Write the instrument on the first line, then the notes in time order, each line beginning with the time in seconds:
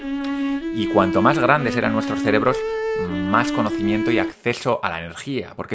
viola
0.00 C#4
0.61 E4
1.54 B3
1.82 C#4
2.47 A4
3.08 D4
3.68 E4